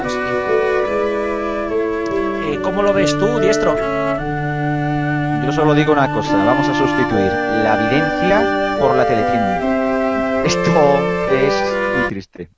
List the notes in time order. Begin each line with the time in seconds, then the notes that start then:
0.00 B3 F#4 B4 D5
0.46 A3
0.85 G#3 E4
1.68 A3 A4 C#5
2.09 G3
2.51 F#3 D4 D5
2.94 D3
3.36 A3 E5
3.80 C#4
4.16 D3 D4 F#5
5.86 A5
6.25 D4 F4 D5
7.10 A#3 D4 G5
7.93 B3
8.35 G3
8.76 A3 G4 F5
9.18 B3
9.60 C4 C5 E5
10.43 F3 A4 D5
11.26 G3 G4 B4
11.70 F4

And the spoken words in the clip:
positivo. Eh, ¿Cómo lo ves tú, Diestro? Yo solo digo una cosa, vamos a sustituir la evidencia por la teletienda. Esto es muy triste.